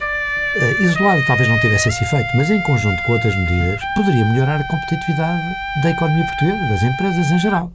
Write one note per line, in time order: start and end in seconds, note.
0.00 0.95 D5
0.95 1.88 D#5
1.88 3.79 F5
3.80 7.61 G5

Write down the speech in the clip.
isolada, talvez não tivesse esse efeito, mas em conjunto com outras medidas, poderia melhorar a competitividade da economia portuguesa, das empresas em geral.